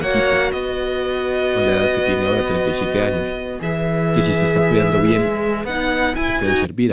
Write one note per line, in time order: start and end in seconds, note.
0.00 0.51 A#3
0.00 3.59 F#4
0.00 0.53 C#5
0.00 0.51 F#5
0.51 3.60 B3
0.51 6.65 B4
0.51 3.59 D#5
3.59 5.14 E3
3.59 5.64 G#4
3.59 5.65 E5
5.14 5.64 G#3
5.64 6.15 B3
5.64 6.16 D#4
5.64 6.15 F#5
6.15 6.41 E4
6.15 6.42 E4
6.15 6.65 G#5
6.43 6.65 D#4
6.43 6.65 F#4